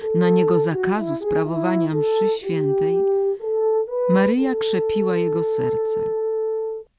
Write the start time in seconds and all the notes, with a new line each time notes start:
0.00 A4
0.72 F#4
0.97 E4
1.20 G#4
1.45 E4
1.91 A4
2.42 G4
3.40 A4
3.87 B4
4.38 A4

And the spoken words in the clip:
na niego zakazu sprawowania mszy świętej Maryja krzepiła jego serce.